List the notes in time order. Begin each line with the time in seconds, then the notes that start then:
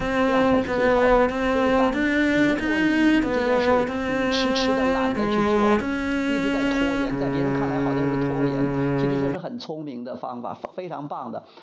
0.00 C4
0.67 B3
1.29 C4
1.93 D4
2.59 D#4
3.23 B3
3.87 C4
5.15 G#3
5.79 C#4
7.10 C#3